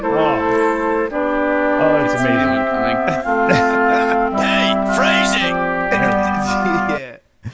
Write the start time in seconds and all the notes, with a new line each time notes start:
0.00 A3 E4 A4 C5
1.10 B3 D4 G4 D5
2.16 C4 E5
2.69 B3
3.22 A3 C4 F4 F5
4.29 G3 E4 E5
4.86 F4
5.39 F3 G4 D5
5.90 G3 B3
6.45 F4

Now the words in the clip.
Oh. Oh, it's Didn't see amazing. anyone coming. Hey, phrasing! There we go. yeah.